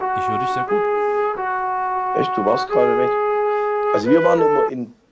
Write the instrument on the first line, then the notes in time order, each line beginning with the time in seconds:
trombone
0.00 F#4
0.68 G#4
1.36 F#4
2.69 G#4
4.04 B4
4.38 A4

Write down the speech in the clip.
Ich höre dich sehr gut. Echt, du warst gerade weg. Also wir waren immer in,